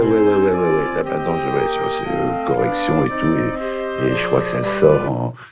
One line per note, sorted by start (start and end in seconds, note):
0.00 1.54 C4
0.00 0.53 D#4
0.00 0.51 C5
0.00 1.03 G#5
0.53 1.02 F4
0.53 1.03 D5
1.02 2.03 G4
1.02 2.57 D#5
1.02 2.05 G5
1.55 2.03 A#3
2.03 2.53 A3
2.03 2.54 C4
2.03 3.07 F5
2.56 3.07 B3
2.56 3.07 D4
2.56 3.58 D5
3.07 4.09 C4
3.07 3.58 D#4
3.07 4.08 D#5
3.58 4.09 G4
3.58 4.60 C5
4.08 4.60 F3
4.08 4.60 G#4
4.08 5.08 D5
4.60 5.08 G3
4.60 4.86 G4
4.60 5.08 B4
4.87 5.08 F4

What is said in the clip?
oui, oui, oui, oui. Là, maintenant, je, ouais, c'est correction et tout. Et, et je crois que ça sort en